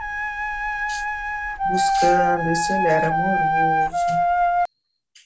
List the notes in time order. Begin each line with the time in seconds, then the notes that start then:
0.00 G#5
1.57 G5
2.35 G#5
3.10 G5
3.91 F5